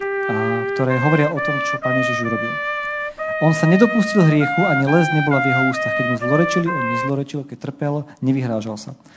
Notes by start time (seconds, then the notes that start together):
0.00 G4
0.89 C5
1.36 D5
1.82 D#5
2.23 D5
3.17 D#5
4.39 F5
4.86 G5
5.30 F5
5.73 D#5
6.20 D5
6.66 C5